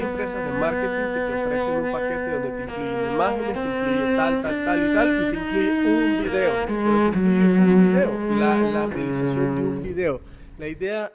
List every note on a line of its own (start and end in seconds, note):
0.00 2.67 B3
2.67 3.55 A#3
3.55 4.44 C4
4.48 5.34 D4
5.34 6.23 D#4
6.26 6.68 A#3
6.68 7.12 G#3
7.14 8.01 F#3
8.01 8.91 G#3
8.93 9.83 C#3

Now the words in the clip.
empresas de marketing que te ofrecen un paquete donde te incluyen imágenes, te incluye tal, tal, tal y tal, y te incluye un video pero te incluye un video, la, la, realización de un video. La idea